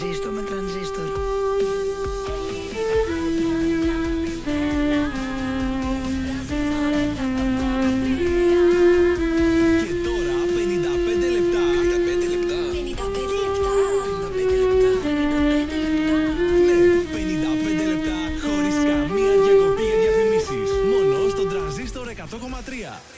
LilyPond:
\new Staff \with { instrumentName = "viola" } { \time 4/4 \tempo 4 = 88 g'1 | a'8 e'2 d'4 c'8~ | c'4. d'4 c'4. | f'4. e'4 f'4.~ |
f'2. g'4~ | g'4 fis'4 d'4 dis'4 | f'4 dis'2 d'4 | g'4 a'4 g'2 | }